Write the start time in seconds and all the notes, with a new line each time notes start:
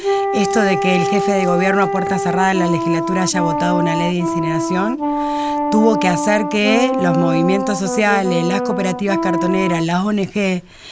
0.00 G4
2.48 E4
3.30 D4
4.14 E4
4.95 D4
6.59 C4
7.82 B3
8.03 A3
8.20 B3
9.04 E4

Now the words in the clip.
esto de que el jefe de gobierno a puerta cerrada en la legislatura haya votado una ley de incineración, tuvo que hacer que los movimientos sociales, las cooperativas cartoneras, las ONG